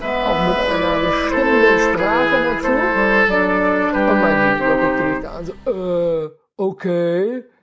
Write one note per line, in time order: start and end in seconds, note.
0.00 1.32 G#3
0.00 0.66 B3
0.00 1.30 B4
0.00 0.65 E5
0.66 3.27 E4
0.66 1.29 D5
1.29 1.96 A3
1.29 1.97 A4
1.29 1.94 C5
1.95 2.61 E3
1.95 2.63 G#4
1.95 2.61 B4
2.61 2.93 A3
2.61 3.93 A4
2.61 3.27 C5
2.93 3.26 G3
3.26 3.91 F#3
3.26 4.59 D4
3.26 3.92 D5
3.92 4.56 G3
3.92 5.23 G4
3.92 4.57 B4
4.56 5.22 C3
4.56 5.24 D#4
4.56 5.24 C5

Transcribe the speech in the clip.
auch mit einer bestimmenden Sprache dazu. Und mein Gegenüber guckte mich da an, so, äh, okay,